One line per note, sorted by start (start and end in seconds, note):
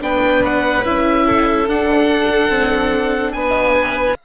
0.00 0.84 B3
0.00 0.83 D4
0.00 1.26 B4
0.00 0.43 G5
0.44 0.85 F#5
0.84 1.67 C#4
0.84 1.67 E4
0.84 1.68 E5
1.26 3.34 A4
1.67 2.49 D4
1.67 4.15 D4
1.67 3.32 F#5
2.49 3.32 C4
3.32 4.15 B3
3.32 4.15 B4
3.32 4.15 G#5